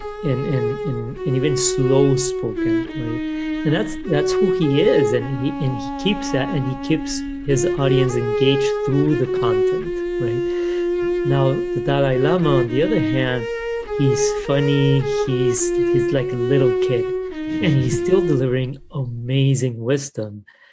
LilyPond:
\new Staff \with { instrumentName = "viola" } { \time 4/4 \tempo 4 = 104 gis'2 fis'2~ | fis'8 e'8 dis'2 fis'4 | gis'4 cis'2.~ | cis'4 f'8 fis'8 gis'4. fis'16 f'16 |
fis'4 f'2.~ | f'4 fis'8 f'8 dis'4 ais'4 | gis'4 ais'4 gis'8 fis'8 f'4 | fis'2 dis'4 f'4 | }